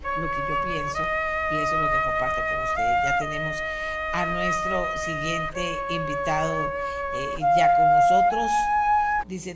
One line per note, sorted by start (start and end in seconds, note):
0.03 0.94 C#5
0.94 2.76 D#5
2.76 3.21 F5
3.21 5.51 D#5
5.53 7.38 C#5
7.40 8.30 F5
8.30 9.22 G#5